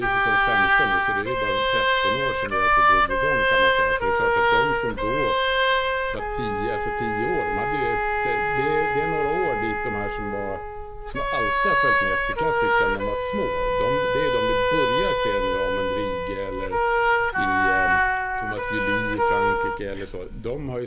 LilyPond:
\new Staff \with { instrumentName = "oboe" } { \time 4/4 \tempo 4 = 97 g'2 c''2 | d''4 c''4. ais'4. | c''2 gis'2~ | gis'1~ |
gis'2 cis''2 | ais'4 b'2.~ | b'2. ais'4 | fis'2 b'4 ais'4 | }